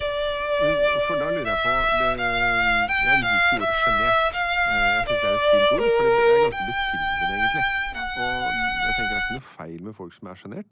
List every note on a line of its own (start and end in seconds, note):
0.00 1.45 D5
1.45 2.17 E5
2.17 2.88 F5
2.88 3.22 G5
3.22 3.58 F5
3.59 4.32 E5
4.33 5.05 F5
5.06 5.78 D5
5.78 6.50 A#4
6.51 7.94 G5
7.94 9.38 F#5